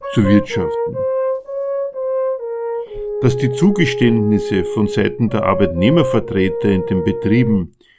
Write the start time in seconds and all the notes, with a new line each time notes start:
0.01 C#5
0.23 C5
0.50 A#4
0.93 C5
1.44 C#5
1.93 C5
2.39 A#4
2.87 G#4
5.27 C#5
5.74 C5
6.21 A#4